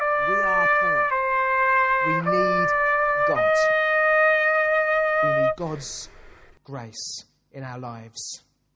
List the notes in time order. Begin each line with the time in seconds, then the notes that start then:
0.00 D5
1.11 C5
2.25 D5
3.35 D#5